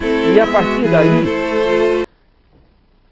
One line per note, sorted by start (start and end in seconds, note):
0.00 0.41 A3
0.00 0.41 C4
0.00 0.57 E4
0.00 0.40 A4
0.40 0.84 G#3
0.40 0.81 B3
0.40 0.82 E5
0.62 0.82 F#4
0.81 1.23 E3
0.81 1.64 E4
0.81 1.23 G#4
0.81 1.24 B4
1.23 2.04 A3
1.23 2.04 A4
1.23 2.04 C5
1.64 2.04 F4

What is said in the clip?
E a partir daí,